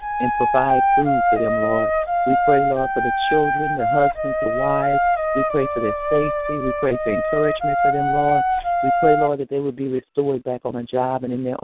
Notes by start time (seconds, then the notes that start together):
0.00 G#5
0.68 G5
1.04 F5
1.35 D#5
2.05 F5
2.75 G5
3.78 F5
4.14 D#5
4.82 F5
5.16 D#5
5.49 D5
6.89 D#5
7.60 F5
7.91 F#5
8.63 F5